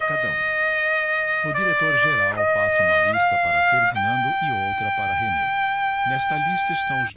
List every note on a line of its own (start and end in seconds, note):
0.00 1.54 D#5
1.54 2.33 D5
2.36 3.13 D#5
3.13 3.92 F5
3.94 7.10 G5